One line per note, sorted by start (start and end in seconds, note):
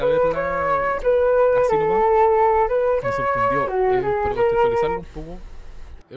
0.00 0.33 B4
0.34 1.01 C#5
1.02 1.68 B4
1.68 2.68 A4
2.68 3.01 B4
3.02 3.67 C#5
3.67 4.01 F#4
4.01 4.35 G#4
4.35 5.02 A#4